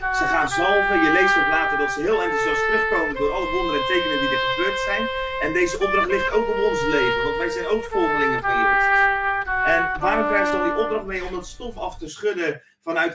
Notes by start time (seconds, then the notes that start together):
0.00 F#4
0.50 G4
2.11 A4
3.14 C5
5.80 D5
6.08 C5
6.31 A#4
7.91 A4
8.42 G4
9.45 F#4
10.00 D4